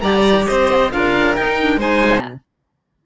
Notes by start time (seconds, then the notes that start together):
0.00 G3 G4 D5 A#5
0.47 C4 C5 D#5
0.91 D4 F4 A#4 F5
1.35 D#4 G5
1.59 D4
1.76 G#3 D#4 C5 G#5